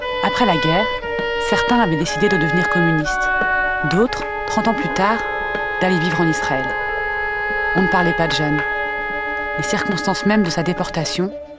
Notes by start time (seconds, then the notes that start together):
0.00 B4
1.01 A#4
2.06 G#4
3.04 F#4
4.06 G#4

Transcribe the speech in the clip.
après la guerre, certains avaient décidé de devenir communistes. D'autres, 30 ans plus tard, d'aller vivre en Israël. On ne parlait pas de Jeanne. Les circonstances mêmes de sa déportation